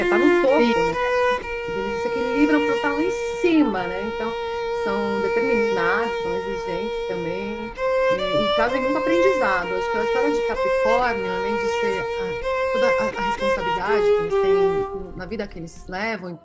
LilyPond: \new Staff \with { instrumentName = "violin" } { \time 4/4 \tempo 4 = 128 f'4 ais'4 b'4 ais'4~ | ais'2.~ ais'8 a'8 | ais'1~ | ais'1~ |
ais'8 c''4 d''4 c''4.~ | c''8 ais'2 c''4 ais'8~ | ais'2~ ais'8 c''4. | ais'8 c''8 ais'8 gis'4 g'4. | }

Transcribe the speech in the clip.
é tá no topo, Sim. né? eles se equilibram para estar lá em cima, né? Então, são determinados, são exigentes também e, e trazem muito aprendizado. Acho que a história de Capricórnio, além de ser a, toda a, a, responsabilidade que eles têm na vida que eles levam